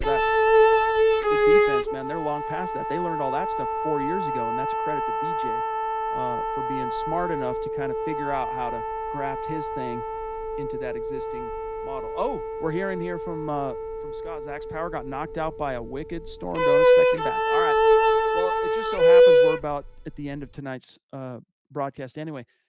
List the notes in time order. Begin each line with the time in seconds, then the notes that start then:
0.03 A4
1.22 G#4
1.84 A4
16.55 B4
17.17 A4
18.97 B4